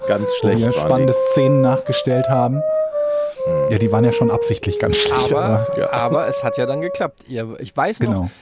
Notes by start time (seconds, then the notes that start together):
0.00 C5
0.19 B4
0.39 A4
0.61 B4
0.80 C5
1.85 D5
2.08 E5
2.52 D#5
2.91 D5
3.36 C5
3.75 A#4
4.61 G#4
5.46 C#5